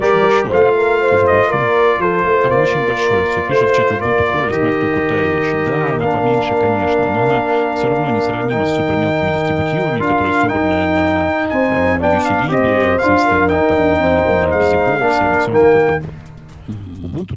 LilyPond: <<
  \new Staff \with { instrumentName = "trumpet" } { \time 4/4 \tempo 4 = 120 d''4 f''4. dis''8 d''4 | c''4 d''2 c''4 | d''4 dis''2. | f''1~ |
f''4 g''2. | f''4 g''2 gis''4 | g''8 f''8 dis''4 f''4 g''4~ | g''4 f''2 g''4 | }
  \new Staff \with { instrumentName = "horn" } { \time 4/4 ais'4 c''8 ais'8 c''4 ais'4 | a'8 c''4 ais'4. c''4 | ais'1~ | ais'1~ |
ais'1~ | ais'2. c''4 | d''4 c''4. ais'4. | c''2 ais'2 | }
  \new Staff \with { instrumentName = "trombone" } { \time 4/4 g'4 f'2.~ | f'1~ | f'4 g'2. | d'1~ |
d'4 dis'2. | f'4 dis'2. | d'4 g'4 f'4 dis'4~ | dis'2 d'4 ais4 | }
  \new Staff \with { instrumentName = "tuba" } { \time 4/4 g4 a2 ais4 | f8 a8 ais2 a4 | ais4 dis2. | ais1~ |
ais4 dis2. | d'4 dis'2 c'4 | b4 c'4 d'4 dis'8 d'8 | c'8 ais8 gis4 ais4 dis4 | }
>>